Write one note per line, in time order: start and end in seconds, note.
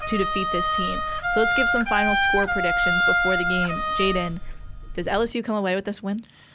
0.00 1.22 D#5
1.22 1.83 F5
1.85 2.47 G5
2.47 3.68 F5
3.68 4.29 D#5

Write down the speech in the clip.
to defeat this team. So let's give some final score predictions before the game. Jaden, does LSU come away with this win?